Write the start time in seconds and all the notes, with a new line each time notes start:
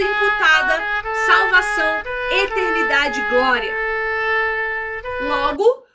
0.00 G#4
0.51 F#4
0.77 G#4
1.03 A4
1.54 G#4
2.04 B4
2.49 A4
3.03 G#4
3.54 A4
5.03 B4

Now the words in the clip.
imputada, salvação, eternidade, glória. Logo,